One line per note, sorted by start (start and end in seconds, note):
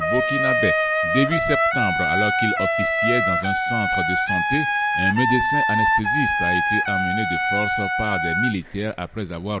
0.00 1.29 D#5
1.30 1.71 E5
1.71 2.56 F#5
2.56 3.42 E5
3.43 4.27 F#5
4.27 5.12 G#5
5.15 6.01 A5
6.03 6.85 G#5
6.85 8.56 F#5